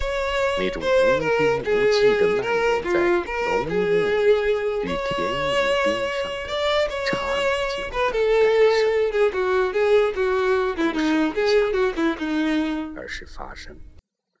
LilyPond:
\new Staff \with { instrumentName = "violin" } { \time 4/4 \tempo 4 = 148 cis''2 c''4 ais'4 | gis'2 ais'4 f'4 | ais'4 gis'2. | cis''1 |
d''4 cis''2~ cis''8 b'8 | a'2~ a'8 gis'8 fis'4 | gis'4 fis'4. e'8 dis'4 | gis'4 fis'8 e'8 dis'2 | }